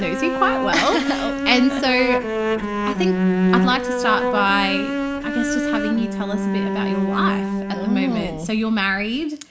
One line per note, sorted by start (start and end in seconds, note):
0.00 0.72 C4
0.72 1.84 C#4
1.84 2.21 B3
2.21 2.59 A3
2.60 2.95 G#3
2.95 3.70 F#3
3.71 4.46 B3
4.47 5.22 C#4
5.22 5.95 D4
5.95 8.20 G3